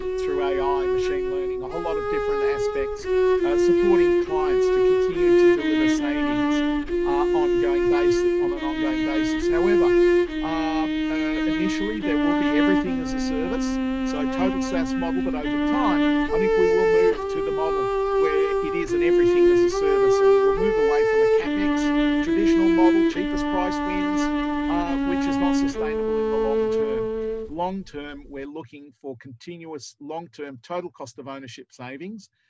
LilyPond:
\new Staff \with { instrumentName = "viola" } { \time 4/4 \tempo 4 = 70 fis'2 gis'4. fis'8 | f'4 fis'4 f'8 dis'8 d'4 | f'2 dis'4 f'4 | dis'2 d'4 c'4~ |
c'2 d'4 a'4 | g'2 f'4 g'4 | a'4 d'4 e'4 d'4~ | d'4 cis'4 a2 | }